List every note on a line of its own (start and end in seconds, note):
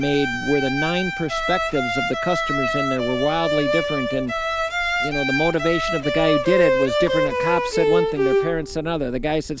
0.00 1.29 G5
1.29 1.71 E5
1.73 2.12 F5
2.12 2.98 E5
2.98 4.27 D5
4.28 4.70 E5
4.70 5.11 F5
5.11 5.53 G5
5.59 6.01 E5
6.03 6.44 D5
6.44 6.87 C5
6.87 7.07 D5
7.07 7.28 C5
7.28 7.71 B4
7.72 8.15 A4
8.15 8.58 G4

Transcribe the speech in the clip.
made where the nine perspectives of the customers in there were wildly different and you know the motivation of the guy who did it was different? A cop said one thing their parents said another. The guy said